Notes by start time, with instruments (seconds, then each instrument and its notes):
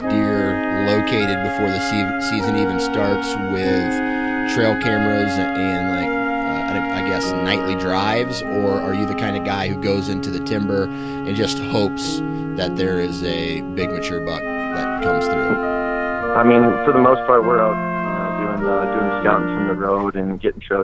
0.00 tuba C4, clarinet D#4, oboe G#4, trumpet D#5
1.19 tuba C#4, clarinet C#4, trumpet F5
2.38 tuba A#3, oboe A#4, trumpet F#5
3.60 tuba C4, clarinet D#4, oboe G#4
4.77 clarinet C#4, tuba C#4, trumpet F5
6.01 tuba A#3, oboe A#4
7.22 tuba F#3, trumpet D#5
8.40 tuba G#3, clarinet C4, oboe G#4
9.59 tuba C#3, clarinet C#4, trumpet F5
12.04 tuba D#3
12.60 tuba F3
13.22 tuba F#3
13.79 tuba G#3, trumpet D#5
14.42 clarinet C4
14.69 oboe F#4
14.98 tuba A3, oboe F4, trumpet F5
15.62 trumpet D#5
16.20 tuba A#3, clarinet A#3, trumpet D5
17.39 tuba F3, clarinet A3, trumpet C5
18.02 oboe D#4
18.58 tuba G3, clarinet A#3, oboe D4, trumpet A#4
19.20 tuba F3, clarinet D4